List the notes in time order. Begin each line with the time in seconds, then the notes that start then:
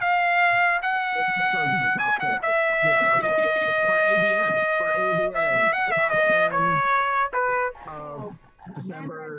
0.00 F5
0.81 F#5
1.98 G#5
2.20 F#5
2.42 E5
3.22 D#5
5.34 E5
5.73 F#5
5.91 E5
6.09 D#5
6.51 C#5
7.33 B4